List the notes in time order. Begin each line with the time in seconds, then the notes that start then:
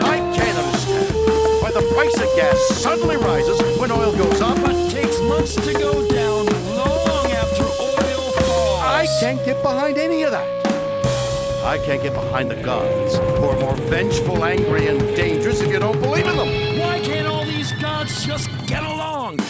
0.01 F4
0.84 G4
1.11 A4
1.67 A#4
2.19 C5
2.77 A#4
3.88 G#4
4.15 G4
4.41 F4
4.94 A#4
5.50 G#4
6.63 C#5
8.25 C5
8.81 D#5
9.35 C#5
12.65 C5
13.76 A#4
14.30 G#4